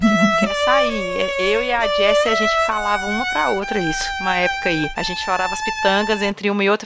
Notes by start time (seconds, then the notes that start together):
0.01 E5
0.46 D5
0.89 C#5
1.80 D5
2.25 E5
2.71 F#5
3.62 G5
4.95 A5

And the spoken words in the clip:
que não quer sair. É, Eu e a Jessie, a gente falava uma pra outra isso, uma época aí. A gente chorava as pitangas entre uma e outra.